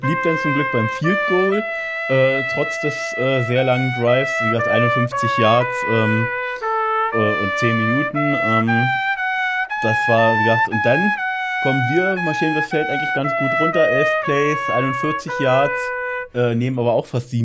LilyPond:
\new Staff \with { instrumentName = "trumpet" } { \time 4/4 \tempo 4 = 118 c''2 d''4 e''4~ | e''2. fis''4 | e''4 d''4 cis''4 b'4~ | b'4 a'4 d''2 |
e''4 g''4 fis''4 gis''4 | a''4 gis''4 fis''2 | gis''4 fis''4 e''4 dis''4 | cis''2 b'2 | }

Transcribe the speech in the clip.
blieb dann zum Glück beim Field Goal, äh, trotz des äh, sehr langen Drives, wie gesagt 51 Yards ähm, äh, und 10 Minuten. Ähm, das war, wie gesagt, und dann kommen wir, marschieren wir das Feld eigentlich ganz gut runter. 11 Plays, 41 Yards, äh, nehmen aber auch fast 7